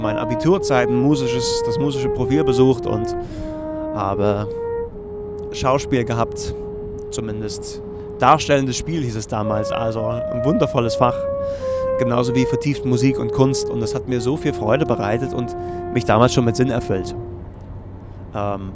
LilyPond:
\new Staff \with { instrumentName = "horn" } { \time 4/4 \tempo 4 = 110 dis'4 gis'4 ais'4. gis'8 | g'4 f'4 dis'4. gis'8 | ais'4 gis'2.~ | gis'1~ |
gis'4~ gis'16 cis''4 dis''4. cis''16~ | cis''4~ cis''16 c''4 ais'4 gis'8.~ | gis'4.~ gis'16 fis'8 f'4.~ f'16~ | f'1 | }